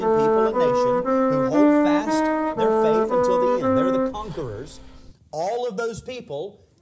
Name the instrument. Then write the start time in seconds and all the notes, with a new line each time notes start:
bassoon
0.00 A3
0.52 B3
1.03 C4
1.51 D4
2.05 D#4
2.56 A3
3.08 B3
3.60 C4